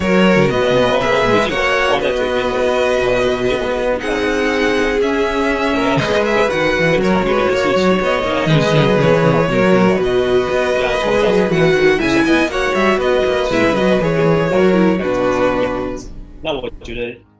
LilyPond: <<
  \new Staff \with { instrumentName = "violin" } { \time 4/4 \tempo 4 = 120 cis''4 dis''4 e''4 fis''4 | dis''1 | fis''2 e''2 | dis''8 e''8 fis''4 cis''2 |
dis''2 cis''2 | dis''2. fis''4 | gis''4 fis''8 e''8 dis''4 e''8 dis''8 | cis''2 b'2 | }
  \new Staff \with { instrumentName = "violin" } { \time 4/4 ais'4 b'2 cis''4 | b'1 | gis'2.~ gis'8 ais'8 | b'2 ais'8 b'8 cis''4~ |
cis''4 b'2 ais'4 | b'1 | e''8 dis''8 cis''4 b'2~ | b'4 ais'4 fis'2 | }
  \new Staff \with { instrumentName = "viola" } { \time 4/4 fis'2 gis'4 fis'4~ | fis'1 | dis'2 cis'2 | gis'4 fis'2.~ |
fis'8 dis'8 gis'2 fis'4~ | fis'2 gis'4 fis'4 | e'4 fis'2 e'8 fis'8 | gis'4 fis'8 e'8 d'2 | }
  \new Staff \with { instrumentName = "cello" } { \time 4/4 fis4 b4 ais8 gis8 ais4 | b2 b,4 b4 | c'2 cis'2 | gis4 dis8 e8 fis8 gis8 ais8 fis8 |
b8 ais8 gis8 fis8 e4 fis4 | b,4 b8 ais8 gis8 fis8 e8 dis8 | cis8 b8 ais8 g8 b8 ais8 gis8 fis8 | e4 fis4 b,2 | }
>>